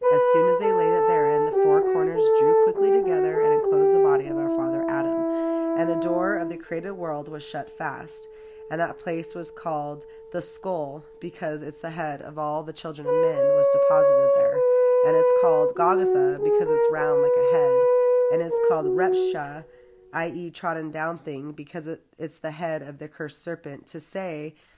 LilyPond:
\new Staff \with { instrumentName = "horn" } { \time 4/4 \tempo 4 = 99 b'4 a'4. g'8 fis'8 a'8~ | a'8 g'8 fis'8 a'8 g'4 e'4~ | e'2. a'4~ | a'1~ |
a'1~ | a'4. b'8 cis''2 | b'2 fis'4 gis'8 ais'8 | b'2~ b'8 ais'8 fis'4 | }